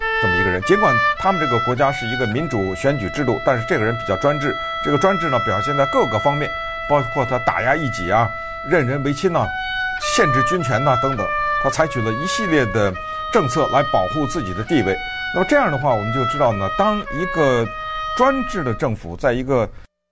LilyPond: \new Staff \with { instrumentName = "oboe" } { \time 4/4 \tempo 4 = 102 a'4 d''4 e''4 fis''4 | e''1~ | e''1~ | e''1 |
fis''4 d''4 e''4 d''4 | cis''2 dis''2~ | dis''4 fis''2 e''4 | dis''4 cis''4 dis''2 | }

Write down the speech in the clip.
这么一个人。尽管他们这个国家是一个民主选举制度，但是这个人比较专制。这个专制呢表现在各个方面，包括他打压异己啊、任人唯亲呐、限制军权呐等等。他采取了一系列的政策来保护自己的地位。那么这样的话，我们就知道呢，当一个专制的政府在一个